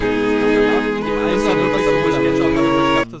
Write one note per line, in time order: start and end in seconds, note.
0.00 2.03 G#3
0.00 1.04 B3
0.00 1.00 D#4
0.00 1.01 G#4
1.01 2.04 D#4
1.01 2.55 G#4
1.01 2.53 B4
2.03 3.04 C#3
2.03 3.04 E4
2.55 3.04 A#4
2.55 3.04 C#5